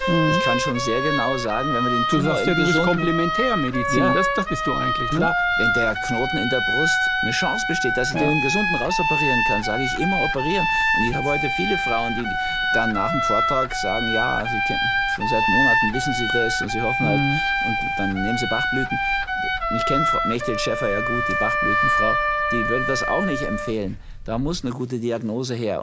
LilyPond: \new Staff \with { instrumentName = "oboe" } { \time 4/4 \tempo 4 = 81 c''4 cis''4 dis''4 f''4 | dis''4 cis''4 dis''4 f''4 | fis''2. gis''4 | a''4 fis''8 g''8 a''4 g''4~ |
g''8 fis''4 e''4 fis''4 g''8~ | g''8 a''4 fis''4 g''4.~ | g''8 fis''4 g''8 fis''8 e''4 d''8~ | d''1 | }